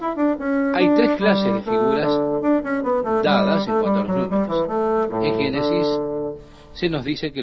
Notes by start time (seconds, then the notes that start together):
0.00 E4
0.15 D4
0.39 C#4
0.77 D4
1.19 G3
1.65 A3
2.00 D3
2.41 D4
2.63 C#4
2.83 B3
3.03 A3
3.25 G3
3.66 A3
3.84 G3
4.06 F#3
4.30 G3
4.47 E3
4.67 A3
5.09 A2
5.51 D3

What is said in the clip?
hay tres clases de figuras dadas en cuanto a los números. En Génesis se nos dice que